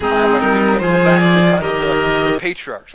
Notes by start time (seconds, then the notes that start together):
0.00 G#3 C4 D#4 G#4
0.39 G3 A#4
0.78 F3 F4 G#4 C5
1.18 D5
1.60 D#3 G4 A#4 D#5